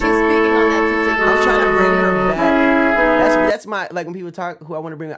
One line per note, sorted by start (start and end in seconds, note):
0.00 1.18 A3
0.00 1.17 E4
0.00 2.33 A4
0.00 1.17 C#5
1.17 1.77 G#3
1.17 2.35 F#4
1.17 2.35 D#5
1.77 2.35 F#3
2.35 2.94 C#4
2.35 2.94 E4
2.35 3.50 G#4
2.35 3.50 E5
2.94 3.50 B3
2.94 3.50 D#4